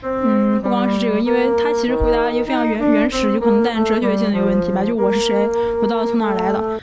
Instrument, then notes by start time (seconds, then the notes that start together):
bassoon
0.02 C4
0.62 G3
1.25 A#3
1.86 D#3
2.46 D#4
2.79 D4
3.11 C4
3.40 A#3
3.73 A3
4.01 G3
4.32 F3
4.97 A#3
6.17 A3